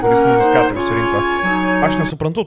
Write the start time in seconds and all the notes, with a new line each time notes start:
0.00 A#3 C#4 A#4 F#5
0.38 D#4 C5
0.70 C#3 F4 C#5
0.76 G#5
1.42 F#3 D#4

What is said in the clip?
kuris minus 4 surinko. Aš nesuprantu